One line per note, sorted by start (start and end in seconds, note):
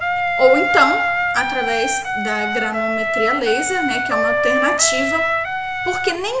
0.00 1.35 F5
1.35 2.03 G5
2.04 2.72 F#5
2.73 3.41 E5
3.44 4.10 F#5
4.10 4.78 D5
4.78 5.44 E5
5.44 6.12 F#5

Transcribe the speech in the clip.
ou então através da granulometria laser, né, que é uma alternativa, porque nem